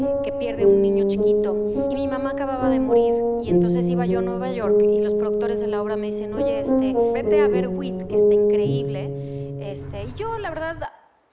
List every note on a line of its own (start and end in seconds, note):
0.00 0.58 C#4
0.59 1.17 G3
1.17 1.74 G#3
1.74 2.61 C#4
2.61 2.88 C4
2.88 3.45 A#3
3.49 4.06 F3
4.06 4.62 F#3
4.62 6.35 G#3
6.36 6.65 C#4
6.67 6.94 C4
6.94 7.22 A#3
7.24 7.52 G#3
7.52 8.09 F#3
8.11 8.65 G#3
8.65 9.80 C#3